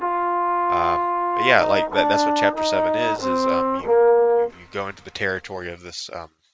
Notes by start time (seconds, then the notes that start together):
0.00 F4
1.58 D#4
1.94 D4
2.55 D#4
3.20 C4
3.86 A#3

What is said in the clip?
Um, but yeah, like that that's what chapter seven is. Is um you you, you go into the territory of this um